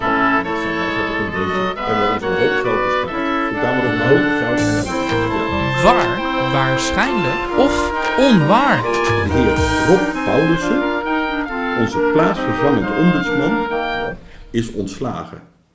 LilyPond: <<
  \new Staff \with { instrumentName = "oboe" } { \time 4/4 \tempo 4 = 136 a'4 cis''2 dis''4 | e''4 fis''4 d''4 e''4 | fis''2. g''4 | a''2 g''2 |
a''4 f''4 g''8 gis''8 ais''4 | gis''4 g''2 gis''4 | f''4 g''4 f''4 ais'4 | dis''4 f''2 g''4 | }
  \new Staff \with { instrumentName = "oboe" } { \time 4/4 e'4 a'2. | b'4 cis''4 b'4 a'4~ | a'2. c''4~ | c''1~ |
c''4 ais'2~ ais'8 c''8 | d''4 ais'2 c''4~ | c''8 ais'4. a'4 ais'8 a'8 | g'4 c''4 ais'2 | }
  \new Staff \with { instrumentName = "clarinet" } { \time 4/4 cis'4 e'2 fis'4 | b4 fis'2 e'4 | d'2. e'4~ | e'4 f'4 e'2 |
f'2 dis'2 | f'4 dis'2. | f'4 dis'8 d'8 c'4 d'4 | dis'2 d'4 ais4 | }
  \new Staff \with { instrumentName = "bassoon" } { \time 4/4 a,4 a4 gis4. fis8 | gis4 ais4 b4 cis'4 | d'4 d4 d'4 c'8 ais8 | a8 g8 f4 c'2 |
f'4 d'4 dis'4 g8 gis8 | ais4 dis4 dis'8 d'8 c'4 | d'4 dis'4 f'4 ais4 | c'8 ais8 gis4 ais4 dis4 | }
>>